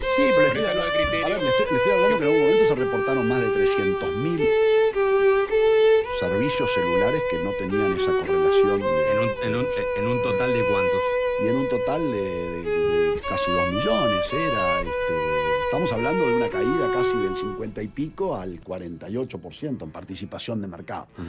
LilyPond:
\new Staff \with { instrumentName = "violin" } { \time 4/4 \tempo 4 = 109 c''4 d''4. c''8 b'4 | a'4 g'2. | a'4 g'4 a'4 b'4~ | b'2 g'8 fis'8 g'4 |
c''4 b'2.~ | b'2. gis'4 | cis''4 d''4 cis''4 b'4~ | b'4 ais'4 fis'2 | }